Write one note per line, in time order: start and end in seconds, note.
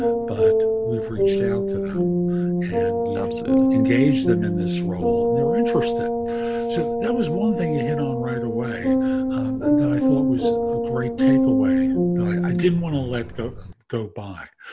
0.00 0.35 A#3
0.35 1.12 A3
1.16 1.93 G3
1.93 2.70 F3
2.72 3.47 A#3
3.47 4.23 C4
4.23 5.00 F3
5.01 8.83 A#3
8.83 9.60 C4
9.63 10.00 D4
10.00 10.38 C4
10.41 11.17 A#3
11.17 11.94 C4
11.94 12.71 F3